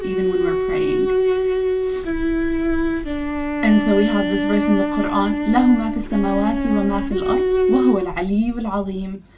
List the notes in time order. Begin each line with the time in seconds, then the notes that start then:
0.00 F#4
2.04 E4
3.04 D4
6.11 C#4
7.10 F#4